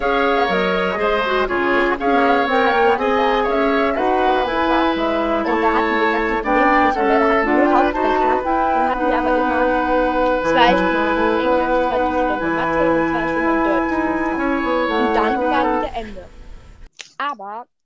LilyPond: <<
  \new Staff \with { instrumentName = "flute" } { \time 4/4 \tempo 4 = 121 f''4 dis''2 cis''4 | f''4 g''4 gis''4 e''4 | fis''4 gis''4 e''4 a''4~ | a''4 g''4 fis''8 e''8 fis''8 g''8 |
a''4 g''4 fis''2~ | fis''4 gis''2 fis''4~ | fis''4 gis''2.~ | gis''2 fis''2 | }
  \new Staff \with { instrumentName = "oboe" } { \time 4/4 cis''2 c''4 gis'4 | cis''2 dis''4 cis''4 | b'2. cis''4~ | cis''4 d''4 a'4. b'8 |
c''8 b'2.~ b'8~ | b'1~ | b'1~ | b'4 cis''2 b'8 a'8 | }
  \new Staff \with { instrumentName = "clarinet" } { \time 4/4 gis'4 ais'4 gis'8 fis'8 f'4 | gis'4 ais'4 gis'2 | fis'4 e'2.~ | e'4 d'4 a'4 f'4 |
fis'4 e'4 dis'2~ | dis'4 e'2. | dis'4 e'2.~ | e'2. dis'4 | }
  \new Staff \with { instrumentName = "bassoon" } { \time 4/4 cis'4 fis4 gis4 cis4 | cis'4 c'8 ais8 c'4 cis'4 | dis'4 e'4 gis4 a4~ | a4 b4 cis'4 d'4 |
dis'4 e'4 b2~ | b4 e8 fis8 gis8 a8 b4~ | b4 e2 e'4 | dis'4 cis'8 b8 a4 b4 | }
>>